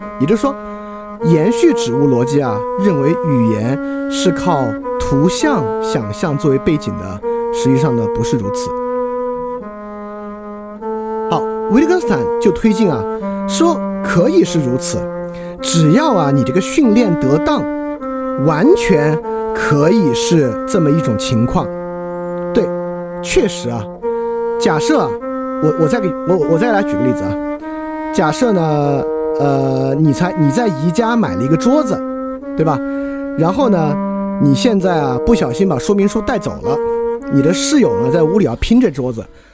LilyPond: \new Staff \with { instrumentName = "bassoon" } { \time 4/4 \tempo 4 = 50 gis4 ais4 b4 cis'4 | b8 a8 gis4 ais4 b4 | gis4 a4 ais8 a8 g4 | f4 c'4 d'4 c'8 ais8 |
a8 ais8 c'4 f2 | ais4 c'4 d'4 dis'4 | dis4 dis'4 c'4 cis'4 | g4 dis4 gis8 ais8 cis'8 ais8 | }